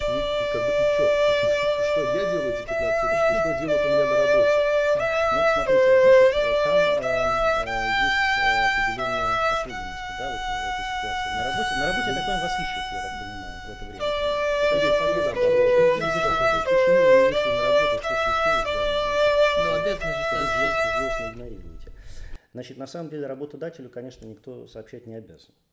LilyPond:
\new Staff \with { instrumentName = "violin" } { \time 4/4 \tempo 4 = 90 d''1 | e''4. d''2 e''8~ | e''8 c''4 d''4 e''4 g''8~ | g''4. e''4 fis''4.~ |
fis''1~ | fis''4 d''2 b'4 | e''4 c''4 d''4 e''4 | d''2 e''2 | }